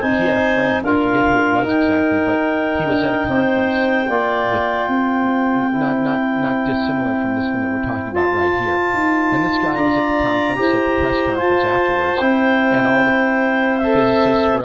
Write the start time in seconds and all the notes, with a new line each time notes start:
0.00 C4 D#4 C5 G#5
0.82 D4 F4 A#4 F5
1.62 D#4 G5
2.86 D4
3.28 C4 C5
4.07 A#3 F4 D5
4.87 C4 C5
5.72 E4
8.11 F4 A5
8.93 D#4
9.73 D4 D5 A#5
10.55 E4 G4 C5
11.35 F4 A5
12.18 C4 E4 G5
13.77 A4 E5